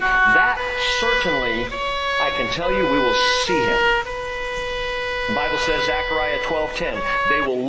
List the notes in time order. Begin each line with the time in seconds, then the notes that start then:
0.00 F#4
0.55 B4
1.70 C#5
2.61 B4
3.46 A#4
4.05 B4
6.94 C#5